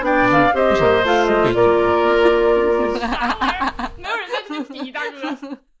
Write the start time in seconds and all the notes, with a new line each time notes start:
0.00 B3 D4 D5 G5
0.32 F5
0.52 C4 G4 C5 D#5
0.79 A#3
1.03 A3 F4 F5
1.26 D#5
1.53 A#3 A#4 D5